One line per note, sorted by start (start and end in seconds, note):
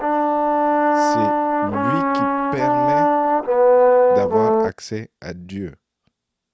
0.00 1.71 D4
1.73 2.58 C#4
2.58 3.43 D4
3.44 4.29 B3
4.29 4.69 A3